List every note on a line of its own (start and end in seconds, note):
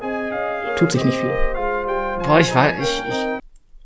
0.00 0.31 C4
0.00 0.93 G#4
0.00 0.62 D#5
0.00 0.31 G#5
0.31 0.62 C#4
0.31 0.93 F5
0.64 0.94 A#3
0.64 0.91 C#5
0.91 1.25 C4
0.91 1.55 G4
0.91 2.77 C5
0.91 1.54 D#5
1.26 1.56 A#3
1.54 1.85 G#3
1.54 2.48 F4
1.54 1.85 F5
1.85 2.15 G3
1.85 2.18 G5
2.15 2.77 F3
2.15 2.80 G#5
2.49 2.75 D#4
2.75 3.09 A#3
2.75 3.06 C#4
2.75 3.40 A#4
2.75 3.40 G5
3.09 3.40 C4
3.09 3.40 D#4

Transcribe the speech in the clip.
tut sich nicht viel. Boah, ich weiß, ich, ich,